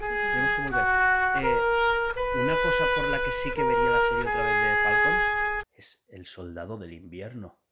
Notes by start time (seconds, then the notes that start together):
0.00 G#4
0.71 F#4
1.42 A#4
2.16 B4
3.56 A#4
4.25 G#4